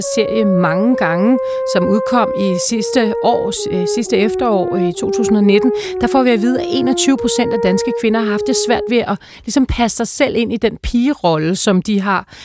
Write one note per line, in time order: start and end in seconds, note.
0.00 0.90 C#5
0.90 2.69 C5
2.69 3.56 A#4
3.56 4.01 G#4
4.04 4.48 F#4
4.48 4.93 F4
4.93 5.38 G4
5.38 5.82 G#4
5.82 6.26 F#4
6.29 7.15 F4
7.15 8.04 A#4
8.05 8.94 G#4